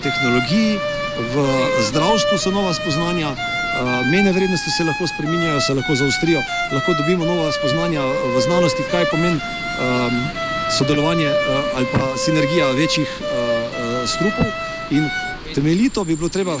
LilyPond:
\new Staff \with { instrumentName = "violin" } { \time 4/4 \tempo 4 = 125 f''4 d''2 c''4 | d''4 dis''2 f''4 | g''4 gis''2 e''4 | fis''4 g''8 f''8 e''4 d''4~ |
d''8 c''2 d''8 e''8 f''8~ | f''4. e''4 d''4.~ | d''8 c''2. d''8~ | d''8 e''2~ e''8 fis''4 | }